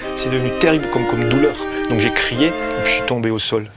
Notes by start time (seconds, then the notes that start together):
0.00 C4 D#4 G4 D#5
0.78 D4 F4 A#4 F5
1.16 G#4
1.54 D#4 G4 G5
2.32 A3 C5 F5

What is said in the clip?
c'est devenu terrible comme, douleur. Donc j'ai crié, puis je suis tombé au sol.